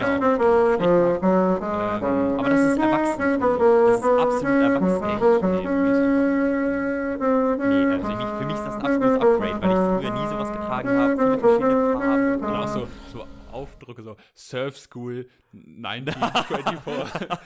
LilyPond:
\new Staff \with { instrumentName = "bassoon" } { \time 4/4 \tempo 4 = 150 cis'8 c'8 ais4 f4 fis4 | gis4 cis4 cis'4 dis'4 | cis'8 b8 ais4 b4 cis'4 | fis8 gis8 ais8 fis8 cis'2~ |
cis'2 c'4 cis'4 | gis2 cis'8 c'8 ais8 gis8 | fis4 gis2 cis'4 | c'8 ais8 c'4 cis'4 gis4 | }